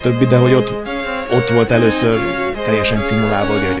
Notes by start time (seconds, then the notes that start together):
0.00 G#3 G#4 C5 D#5
0.85 C#4 C#5 F5
1.04 C4
1.26 A#3 A#4 F#5
1.67 C4 D#4 D#5 G#5
2.09 C#4 F4 C#5 F5
2.33 F#4
2.53 G#3 G#4 C5 D#5
2.95 C#4 C#5 F5
3.19 B3
3.37 A#3 C#4 F#5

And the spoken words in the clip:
többi, de hogy ott, ott volt először teljesen szimulálva, ugye, hogy